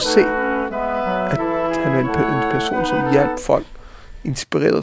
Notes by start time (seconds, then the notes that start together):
0.00 A3 D#4 F#4 B4
0.35 C#4
0.69 G#3 B3 B4 E5
1.04 F#3
1.34 E3 E4 A4
1.69 G#4
2.02 A3 C#5 F#5
2.70 B3 D#4 B4
3.04 A4